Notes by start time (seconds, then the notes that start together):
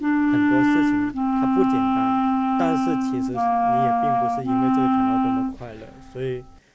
0.00 D4
1.13 C4
3.32 A#3
4.42 C4